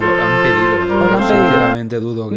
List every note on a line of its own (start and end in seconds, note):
0.00 0.87 F3
0.00 1.17 F4
0.00 0.85 A4
0.00 1.18 C5
0.87 1.16 G3
0.87 1.17 A#4
1.17 1.75 A3
1.17 1.75 C4
1.17 1.75 C5
1.17 1.75 F5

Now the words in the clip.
Lo han pedido. Yo O lo han pedido. sinceramente dudo que...